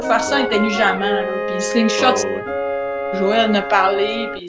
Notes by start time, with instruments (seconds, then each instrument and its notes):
0.00 tuba C4, trombone D#4, horn D#5, trumpet F#5
0.26 tuba G#3, horn C5
0.49 tuba C#4, trombone F4, horn G#4, trumpet F5
0.74 trombone F#4, horn A#4
0.97 tuba G#3, trombone G#4, horn C5, trumpet D#5
2.45 tuba C#4, horn C#5, trumpet F5